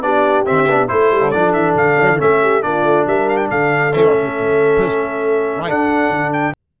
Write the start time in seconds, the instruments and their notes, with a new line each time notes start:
0.00 tuba B3, trombone D4, horn G4, trumpet D5
0.44 tuba C4, trombone C4, trumpet E5
0.66 tuba B3, trombone D4
0.87 tuba A3, trombone E4, horn A4, trumpet C5
1.11 tuba G3
1.30 tuba F3, trombone D4, trumpet D5
1.52 tuba E3, trumpet E5
1.75 tuba D3, trumpet F5
2.18 tuba A3, trombone C#4, trumpet E5
2.42 horn G4
2.61 tuba A#3, trombone D4, horn F4, trumpet D5
2.83 tuba A3
3.06 tuba G3, horn A#4, trumpet E5
3.28 trumpet F5
3.37 trumpet G5
3.50 tuba D3, horn A4, trumpet F5
3.93 tuba A3, trombone C#4, trumpet E5
5.66 trombone D4, tuba D4, trumpet F#5
6.10 tuba D3
6.32 trumpet G5